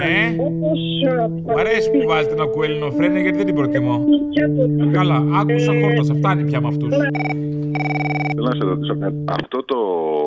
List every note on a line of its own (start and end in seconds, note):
0.00 1.45 E3
1.47 2.91 A3
2.91 4.35 D4
4.35 9.41 D3